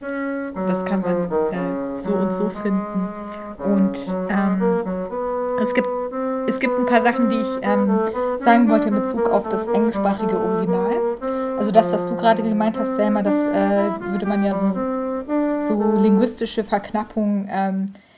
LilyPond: \new Staff \with { instrumentName = "bassoon" } { \time 4/4 \tempo 4 = 118 cis'4 fis4 f8 dis8 cis4 | fis4 gis2 cis4 | fis8 gis8 ais8 fis8 b2 | c'4 b4 c'4 b8 a8 |
b8 cis'8 d'8 c'8 ais8 a8 ais8 g8 | a4 ais4 c'4 f4~ | f4 c'4 d'4 e'8 f'8 | g'8 g8 c'4 d'4 a4 | }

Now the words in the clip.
Das kann man äh, so und so finden. Und ähm, es, gibt, es gibt ein paar Sachen, die ich ähm, sagen wollte in Bezug auf das englischsprachige Original. Also das, was du gerade gemeint hast, Selma, das äh, würde man ja so, so linguistische Verknappung ähm,